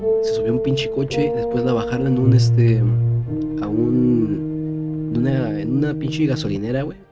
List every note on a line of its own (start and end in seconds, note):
0.00 1.09 A3
1.12 2.21 A#3
2.21 3.27 A#2
3.27 6.55 D#3